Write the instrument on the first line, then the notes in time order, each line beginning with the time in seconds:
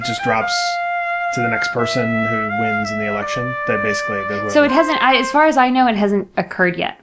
trumpet
0.00 F5
0.19 G5
0.40 F5
1.78 E5
2.49 F5
2.84 E5
3.21 D5
4.68 C5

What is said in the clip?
just drops to the next person who wins in the election. That basically So it hasn't, I, as far as I know, it hasn't occurred yet.